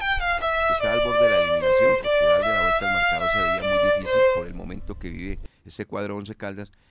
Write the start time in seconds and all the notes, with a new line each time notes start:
0.00 G5
0.20 F5
0.41 E5
0.80 D5
1.61 C5
2.04 D5
2.42 E5
2.81 F5
3.20 E5
3.61 D5
4.05 C5